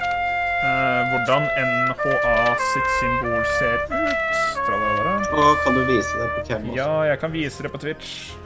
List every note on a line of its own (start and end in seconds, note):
0.00 1.29 F5
1.30 1.94 E5
1.97 2.58 D5
2.58 3.23 C5
3.23 3.88 D5
3.90 4.55 E5
4.55 5.18 C#5
5.18 6.48 D5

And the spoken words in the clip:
eh, hvordan NHA sitt symbol ser ut. Tralalala. Og kan du vise det på cam også? Ja, jeg kan vise det på Twitch.